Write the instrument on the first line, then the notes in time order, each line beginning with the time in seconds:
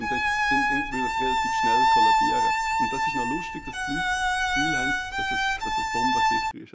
violin
0.00 G#5
0.91 A5
3.72 F#5
5.11 G5
5.60 A5